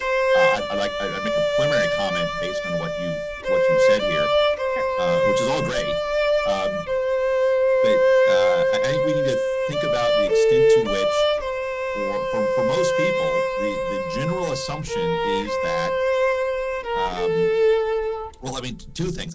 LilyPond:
\new Staff \with { instrumentName = "violin" } { \time 4/4 \tempo 4 = 105 c''4 d''2.~ | d''2 c''4 d''4 | c''2 d''2 | c''1~ |
c''4 d''4 a'4 d''4 | c''1~ | c''2 ais'4 c''4~ | c''4. ais'8 a'2 | }